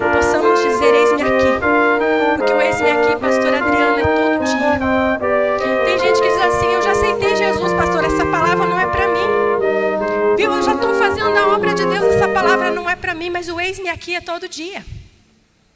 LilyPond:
<<
  \new Staff \with { instrumentName = "trumpet" } { \time 4/4 \tempo 4 = 150 ais'4 c''4 d''4 dis''4 | f''4 g''4 f''2 | dis''4 f''4 g''4 gis''4 | g''4 d''4 dis''4 f''8 dis''8 |
d''2 dis''4 d''4 | c''2 d''2 | dis''4 c''4 gis'4 ais'4 | c''4 cis''4 dis''2 | }
  \new Staff \with { instrumentName = "horn" } { \time 4/4 f'2 ais'4 c''4 | ais'2 c''4 ais'4 | c''4 ais'2 c''8 d''8 | dis''4 d''4 c''2 |
ais'1~ | ais'4 a'4 ais'2~ | ais'4 gis'4 f'4 g'4 | gis'2 ais'4 gis'4 | }
  \new Staff \with { instrumentName = "trombone" } { \time 4/4 d'4 f'2 g'4 | f'4 dis'8 d'8 dis'4 d'4 | g'4 f'4 dis'4. d'8 | c'4 g'2 f'4~ |
f'2 dis'4 f'4 | g'4 f'2. | dis'2 cis'2 | dis'4 cis'8 c'8 ais4 c'4 | }
  \new Staff \with { instrumentName = "tuba" } { \time 4/4 ais4 a4 ais4 c'4 | d'4 dis'4 gis4 ais4 | c'4 d'4 dis'4 c'4~ | c'4 b4 c'8 ais8 a4 |
ais4 gis4 g4 f4 | dis4 f4 ais4 gis4 | g4 gis4 cis'8 c'8 ais4 | gis8 g8 f4 g4 gis4 | }
>>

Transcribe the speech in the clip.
possamos dizer: Eis-me aqui. Porque o eis-me aqui, pastor Adriana, é todo dia. Tem gente que diz assim: Eu já aceitei Jesus, pastor, essa palavra não é para mim. Viu, eu já estou fazendo a obra de Deus, essa palavra não é para mim, mas o eis-me aqui é todo dia.